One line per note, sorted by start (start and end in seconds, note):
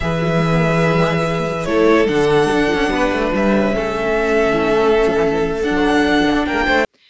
0.00 1.66 E3
0.00 1.67 G#4
0.00 1.67 B4
0.00 1.65 E5
1.65 2.08 A3
1.65 2.08 E4
1.65 2.92 A4
1.65 2.06 C#5
2.07 2.50 D3
2.07 3.74 D4
2.07 3.32 F#5
2.51 2.71 D4
2.74 2.90 C#4
2.90 3.11 B3
2.90 3.74 B4
3.11 3.32 A3
3.33 3.74 G3
3.33 5.62 E5
3.74 5.63 A3
3.74 5.61 C#4
3.74 6.45 A4
5.62 6.46 D4
5.62 6.85 D4
5.62 6.45 F#5
6.45 6.67 A#3
6.45 6.66 A#4
6.45 6.85 G5
6.66 6.85 A3
6.66 6.85 C5